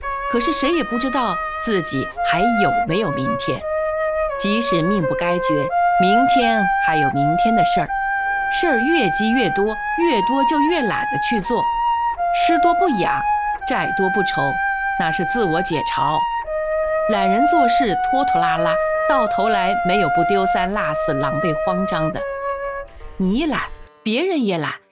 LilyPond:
\new Staff \with { instrumentName = "flute" } { \time 4/4 \tempo 4 = 84 cis''4 dis''2 f''4 | cis''4 dis''4 cis''4 c''4 | f''4 g''4 f''4 g''4~ | g''4. gis''8 ais''4 gis''4 |
ais''4 f''4 gis''4 g''4~ | g''2 ais''4 dis''4 | f''4 fis''4 dis''4 f''4~ | f''4 dis''2 cis''4 | }